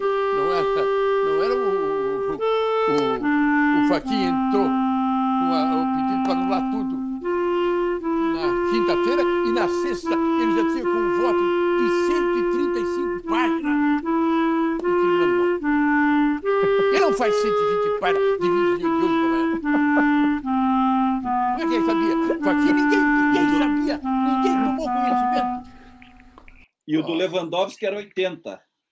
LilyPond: \new Staff \with { instrumentName = "clarinet" } { \time 4/4 \tempo 4 = 75 g'2. a'4 | d'4 c'2.~ | c'4 f'4 e'8 f'4.~ | f'8 e'4 f'2~ f'8~ |
f'8 e'8 d'8 e'4 f'4 d'8~ | d'8 g'4 gis'4 g'8 f'8 e'8~ | e'8 d'4 c'4 b8 e'4 | d'2 c'4 b4 | }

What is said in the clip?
Não era, não era o, o, o, o Faquin entrou com a, o pedido para anular tudo na quinta-feira e na sexta ele já tinha com um voto de 135 páginas incriminando o Moro. Ele não faz 120 páginas de 20 de hoje para amanhã. Como é que ele sabia? Aqui ninguém, ninguém do... sabia, ninguém tomou conhecimento. E o do Lewandowski era 80.